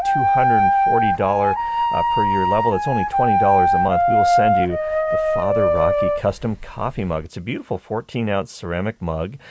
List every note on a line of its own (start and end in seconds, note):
0.00 1.17 G5
1.19 1.55 G#5
1.55 2.71 A#5
2.71 3.10 G#5
3.11 3.89 G5
3.89 4.66 F5
4.68 5.44 D#5
5.44 6.21 D5